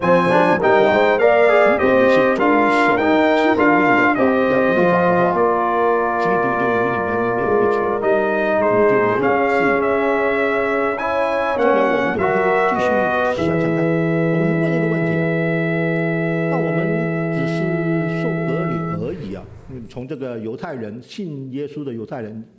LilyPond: <<
  \new Staff \with { instrumentName = "trumpet" } { \time 4/4 \tempo 4 = 101 gis''4 g''4 f''4 dis''4 | f''4 g''4 f''4 dis''4~ | dis''4 d''2.~ | d''4. dis''4 c''4 f''8~ |
f''8 e''2 gis''4 fis''8~ | fis''8 e''4 dis''4 e''4.~ | e''1~ | e''1 | }
  \new Staff \with { instrumentName = "horn" } { \time 4/4 c''4 ais'8 c''8 d''4 c''4 | ais'2. c''4~ | c''4 ais'2.~ | ais'2~ ais'8 gis'4.~ |
gis'2~ gis'8 cis''4.~ | cis''8 ais'4 b'2~ b'8~ | b'1~ | b'1 | }
  \new Staff \with { instrumentName = "trombone" } { \time 4/4 c'8 d'8 dis'4 ais'8 gis'8 g'4 | f'4 dis'4 f'4 g'4 | f'1~ | f'4. dis'2 cis'8~ |
cis'2~ cis'8 e'4 cis'8~ | cis'8 fis'2 gis'4.~ | gis'1~ | gis'1 | }
  \new Staff \with { instrumentName = "tuba" } { \time 4/4 f4 g8 gis8 ais4 c'4 | d'4 dis'4 d'4 c'4 | f4 ais2.~ | ais8 gis4 g4 gis4 cis'8~ |
cis'2.~ cis'8 ais8~ | ais8 fis4 b4 e4.~ | e1~ | e1 | }
>>